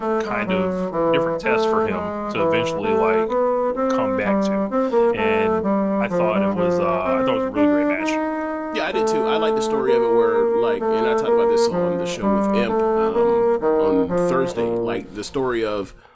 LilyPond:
\new Staff \with { instrumentName = "bassoon" } { \time 4/4 \tempo 4 = 128 a8 gis8 fis4 e4 a4 | gis4 e4 a4 b4 | c'4 g4 c'8 ais8 a4 | g4 f8 g8 f4 c'4 |
d'4 dis'2 a4~ | a4 ais2 a4 | ais4 f4 g4 a4 | ais4 dis4 f4 ais,4 | }